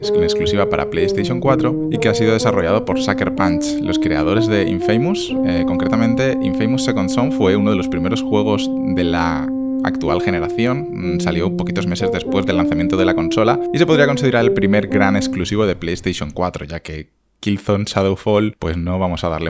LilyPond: \new Staff \with { instrumentName = "tuba" } { \time 4/4 \tempo 4 = 125 gis2 g8 f8 dis4 | ais4 b4 c'4 d'4 | dis'4 e'4 f'4 c'4~ | c'1~ |
c'1~ | c'4 f'2 f4~ | f4 ais8 c'8 d'4 e'4 | f'4 b4 g4 c'4 | }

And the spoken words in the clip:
en exclusiva para PlayStation 4 y que ha sido desarrollado por Sucker Punch, los creadores de Infamous. Eh, concretamente, Infamous Second Son fue uno de los primeros juegos de la actual generación, mm, salió poquitos meses después del lanzamiento de la consola y se podría considerar el primer gran exclusivo de PlayStation 4, ya que Killzone Shadowfall, pues no vamos a darle